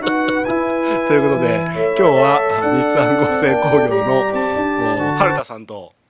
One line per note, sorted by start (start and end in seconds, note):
0.00 0.43 D#4
0.00 0.44 F#4
0.00 1.71 B4
0.00 0.44 F#5
0.44 2.15 E4
0.44 1.33 E4
0.44 1.74 G#5
1.33 1.74 E3
1.71 2.61 A3
1.71 2.58 C#5
1.71 2.61 E5
2.15 3.45 A4
2.61 3.27 D4
2.61 5.20 D5
2.61 3.46 F#5
3.28 3.47 C4
3.46 3.68 A#3
3.46 3.89 D4
3.46 3.89 G5
3.72 3.88 A3
3.88 4.31 G3
3.88 4.97 G4
3.88 4.34 A#5
4.33 4.54 C4
4.33 5.39 A5
4.55 4.97 D4
4.97 5.39 D3
4.97 5.39 F#4
5.20 5.39 C5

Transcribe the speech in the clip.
ということで今日はあ日産合成工業のお春田さんと、